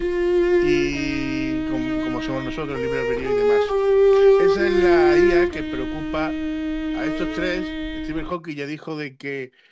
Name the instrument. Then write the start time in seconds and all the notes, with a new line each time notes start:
viola
0.00 F4
0.93 D#4
2.74 A#4
3.24 G#4
3.68 G4
4.58 F4
5.52 D#4